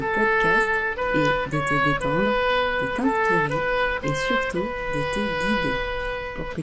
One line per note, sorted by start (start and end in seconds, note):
0.00 0.96 A4
0.96 1.47 B4
1.52 2.00 C#5
2.00 3.01 B4
3.02 3.49 A4
3.49 4.00 B4
4.02 4.52 C5
4.54 6.56 B4